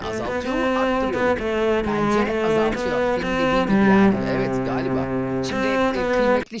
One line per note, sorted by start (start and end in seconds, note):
0.02 0.25 A3
0.26 0.45 B3
0.45 1.13 C4
1.13 1.36 B3
1.39 1.84 A3
1.84 2.26 G#3
2.26 2.72 A3
2.74 3.20 B3
3.22 3.68 C4
3.68 4.13 G3
4.13 5.50 C3
5.51 5.94 C4
5.94 6.40 B3